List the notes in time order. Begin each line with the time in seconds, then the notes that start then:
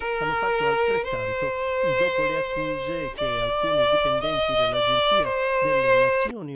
0.00 A#4
1.03 C5
3.17 D5
4.21 D#5
4.73 D5
5.23 C5